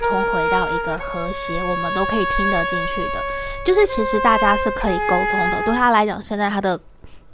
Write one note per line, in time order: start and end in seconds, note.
0.00 0.97 A#4
0.99 3.88 C#5
3.88 4.84 C5
4.84 5.81 G#4